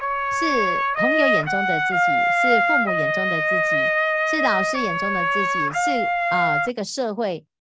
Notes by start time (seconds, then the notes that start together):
0.00 C#5
0.94 D#5
1.46 F#5
1.92 F5
2.87 D#5
4.74 C#5
5.74 F5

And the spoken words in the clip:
是朋友眼中的自己，是父母眼中的自己，是老师眼中的自己，是啊、呃、这个社会